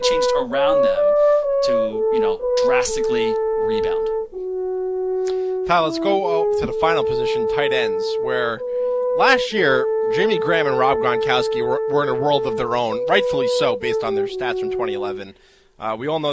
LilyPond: \new Staff \with { instrumentName = "horn" } { \time 4/4 \tempo 4 = 126 b'4 cis''4 d''4 cis''4 | a'4 b'4 a'2~ | a'4 fis'2. | e'4 gis'4 a'2~ |
a'2 b'2 | a'1~ | a'2. b'4~ | b'4 a'8 g'8 fis'2 | }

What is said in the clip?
changed around them to, you know, drastically rebound? Ty, let's go uh, to the final position, tight ends, where last year Jimmy Graham and Rob Gronkowski were, were in a world of their own, rightfully so, based on their stats from 2011. Uh, we all know